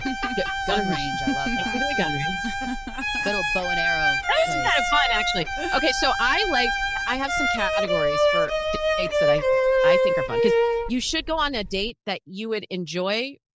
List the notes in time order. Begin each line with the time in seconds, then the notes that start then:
0.00 G5
3.00 G#5
3.63 G5
4.22 F5
5.45 G5
7.27 F5
7.56 D#5
7.87 D5
8.48 D#5
9.11 D5
9.41 C5
10.28 A#4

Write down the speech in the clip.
Gu- Gun range, I love that. Gun range. Go to a bow and arrow. That was place. kind of fun, actually. Okay, so I like I have some categories for dates that I I think are fun because you should go on a date that you would enjoy,